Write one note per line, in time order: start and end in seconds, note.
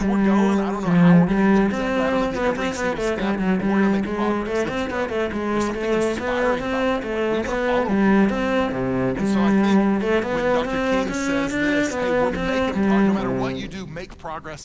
0.00 0.84 G3
0.85 1.27 F3
1.27 1.70 G3
1.71 2.34 C4
2.34 2.55 B3
2.56 2.75 C4
2.75 2.97 B3
2.97 3.18 A3
3.20 3.38 G3
3.38 3.60 F#3
3.61 4.03 G3
4.05 4.46 G#3
4.46 4.68 A3
4.68 4.89 C4
4.90 5.09 B3
5.09 5.30 A3
5.32 5.74 G#3
5.74 6.17 A3
6.19 6.59 B3
6.59 7.02 C4
7.02 7.45 A3
7.46 7.87 B3
7.87 8.29 G3
8.29 8.72 C4
8.72 9.14 C3
9.18 10.01 G3
10.01 10.22 A3
10.22 10.64 B3
10.64 11.07 C4
11.08 11.50 C#4
11.50 11.90 D4
11.90 12.33 B3
12.35 12.74 C4
12.74 13.16 G3
13.17 13.60 C3